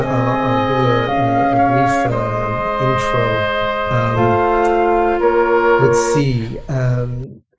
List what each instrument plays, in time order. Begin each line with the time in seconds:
0.00 bassoon C4, clarinet G#4, oboe D#5, flute G#5
1.05 bassoon C#4, flute F5
1.57 oboe C#5
2.10 bassoon G#3, oboe C5, flute D#5
4.13 bassoon A3, clarinet F4, flute F5
5.19 bassoon A#3, oboe A#4, flute C#5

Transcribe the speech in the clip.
I'll, I'll give a, a, a brief um intro. Um, let's see. Um,